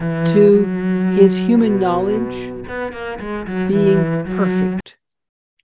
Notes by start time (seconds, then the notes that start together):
0.00 E3
0.53 F#3
1.57 B2
2.68 B3
2.92 A#3
3.19 G#3
3.46 F#3
3.72 E3
4.25 F#3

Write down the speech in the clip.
to his human knowledge being perfect.